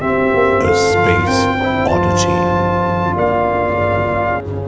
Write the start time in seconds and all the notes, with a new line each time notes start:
0.00 C4 G4 E5
0.34 A#3
0.64 A3 A4 F5
0.94 F3 F4
1.22 C4 A#4 G5
1.60 E4 C5
1.88 F3 F4 A5
3.15 A#3 D5 F5